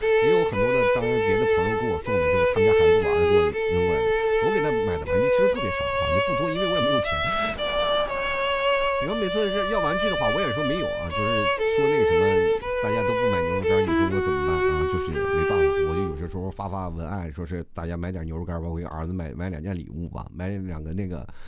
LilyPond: \new Staff \with { instrumentName = "violin" } { \time 4/4 \tempo 4 = 119 a'4 b'4 a'2 | b'4 a'4 gis'4 a'4~ | a'2 b'4 cis''4~ | cis''4 d''4 e''4 d''4 |
cis''2 d''2~ | d''2 cis''4 a'4~ | a'4 b'2 a'8 e'8 | fis'2 g'2 | }